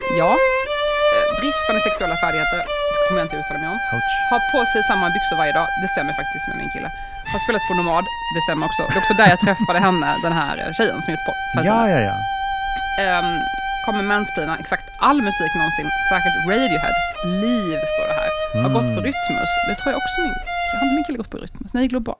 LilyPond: \new Staff \with { instrumentName = "violin" } { \time 4/4 \tempo 4 = 91 c''4 d''4 dis''4 f''4 | d''4 g''2.~ | g''2. a''4 | ais''4 a''4 ais''2 |
g''1~ | g''2. gis''4 | g''4 f''4 dis''2~ | dis''4 f''4 fis''4 f''4 | }